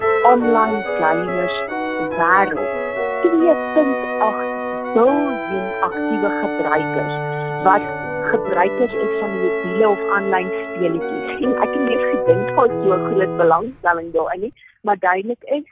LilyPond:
<<
  \new Staff \with { instrumentName = "trumpet" } { \time 4/4 \tempo 4 = 142 e''4 fis''2 e''4 | fis''4 gis''8 fis''8 e''2 | dis''2.~ dis''8 fis''8 | g''2 fis''2~ |
fis''1 | e''1~ | e''2 fis''4 d''4~ | d''4 b'4 gis'2 | }
  \new Staff \with { instrumentName = "horn" } { \time 4/4 c''8 b'8 a'4 d''4 cis''4 | b'2 cis''2 | b'1~ | b'4 a'2.~ |
a'2. b'4~ | b'4 a'2.~ | a'4. g'8 fis'2~ | fis'2 e'2 | }
  \new Staff \with { instrumentName = "trombone" } { \time 4/4 a'8 g'8 fis'4 gis'2 | fis'4 e'8 fis'8 gis'4 fis'4~ | fis'1 | e'2 d'2~ |
d'1~ | d'4 cis'2.~ | cis'2. b4~ | b1 | }
  \new Staff \with { instrumentName = "tuba" } { \time 4/4 a4 d'8 cis'8 b4 cis'4 | dis'4 e'8 dis'8 cis'8 b8 ais4 | b1 | e'4 cis'4 d'2 |
d2 d'8 cis'8 b8 a8 | g4 a2.~ | a2 ais4 b4~ | b4 b,4 e2 | }
>>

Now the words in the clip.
online gamers wêreld. 2.8 miljard aktiewe gebruikers wat gebruikers is van mobiele of aanlyn speletjies. En ek het nie eens gedink daar so groot belangstelling daarin nie, maar duidelik is